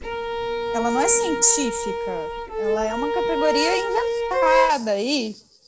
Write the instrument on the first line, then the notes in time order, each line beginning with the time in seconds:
violin
0.03 A#4
2.48 A4
2.88 A#4
4.32 C5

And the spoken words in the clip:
ela não é científica, ela é uma categoria inventada aí,